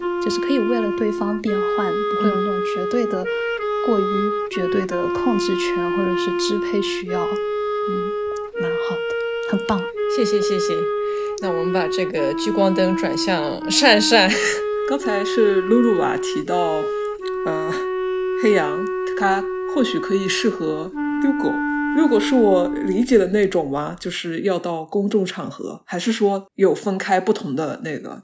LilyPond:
\new Staff \with { instrumentName = "clarinet" } { \time 4/4 \tempo 4 = 83 f'2 gis'2~ | gis'8 ais'8 gis'4~ gis'16 fis'8 f'4~ f'16~ | f'4.~ f'16 gis'2 ais'16~ | ais'4.~ ais'16 gis'2 fis'16~ |
fis'8. e'2 dis'4 gis'16~ | gis'8. fis'2 gis'4 fis'16~ | fis'1~ | fis'4 d'2. | }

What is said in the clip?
就是可以为了对方变换，不会有那种绝对的、过于绝对的控制权或者是支配需要。嗯，蛮好的，很棒。谢谢谢谢。那我们把这个聚光灯转向善善。刚才是露露啊提到，呃，黑羊它或许可以适合遛狗。如果是我理解的那种吗？就是要到公众场合，还是说有分开不同的那个？